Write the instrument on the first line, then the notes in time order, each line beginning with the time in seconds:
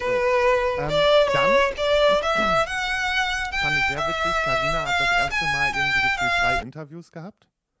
violin
0.00 B4
0.89 D5
1.28 C#5
1.77 D5
2.22 E5
2.66 F#5
3.51 G5
3.97 E5
4.85 F5
5.31 G#5
5.73 G5
6.17 F5